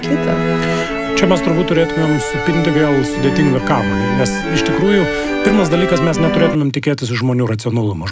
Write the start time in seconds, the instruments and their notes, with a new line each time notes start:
0.00 cello E3, viola B3, violin G#4 E5
0.86 cello A3, viola C#4, violin A4
1.71 cello D4, viola D4, violin F#5
3.12 cello F#3, violin A5
3.57 cello G3, violin B4 G5
4.41 cello C#4, viola E4, violin A4
4.81 cello D4, viola D4, violin F#5
5.26 cello B3, violin G4 G5
5.56 violin F5
5.69 viola C4, cello C4, violin E5
6.11 cello G3, viola B3, violin D5
6.34 violin F4